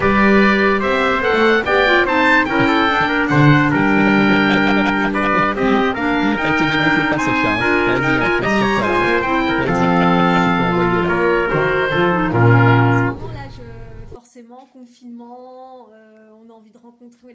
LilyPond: <<
  \new Staff \with { instrumentName = "oboe" } { \time 4/4 \tempo 4 = 146 d''2 e''4 fis''4 | g''4 a''4 g''2 | fis''4 g''2.~ | g''8 d''4 dis''4 f''4 g''8~ |
g''4. gis''2 g''8 | gis''8 ais''4 gis''4 g''4 f''8~ | f''2. cis''4 | c''2 ais'2 | }
  \new Staff \with { instrumentName = "trumpet" } { \time 4/4 b'2 c''2 | d''4 c''4 ais'8 a'4 ais'8 | c''4 ais'2.~ | ais'8 b'4 g'4 ais'4.~ |
ais'4. c''4 ais'4.~ | ais'8 dis''8 cis''8 c''4. ais'8 a'8~ | a'2. ais'4~ | ais'4 a'4 f'2 | }
  \new Staff \with { instrumentName = "clarinet" } { \time 4/4 g'2. a'4 | g'8 f'8 dis'4 e'4 d'4~ | d'1~ | d'4. c'4 d'4 dis'8~ |
dis'2~ dis'8 f'4 dis'8 | f'8 g'4 f'4 e'4 c'8~ | c'2 f'2 | fis'4 f'8 dis'8 cis'2 | }
  \new Staff \with { instrumentName = "double bass" } { \time 4/4 g2 c'4 b16 a8. | b4 c'4 cis'4 d'4 | d4 g2.~ | g4. c'4 ais4 dis'8~ |
dis'8 d'4 c'4 d'4 dis'8~ | dis'8 g4 gis8 ais8 c'4 f8~ | f2. ais4 | dis4 f4 ais,2 | }
>>